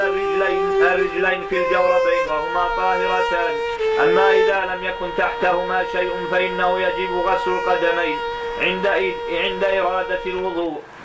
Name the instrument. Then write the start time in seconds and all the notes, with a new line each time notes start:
violin
0.00 G4
1.52 C5
2.27 A#4
3.78 A4
4.55 A#4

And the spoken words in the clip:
الرجلين الرجلين في الجوربين وهما طاهرتان. أما إذا لم يكن تحتهما شيء فإنه يجب غسل القدمين عند عند إرادة الوضوء.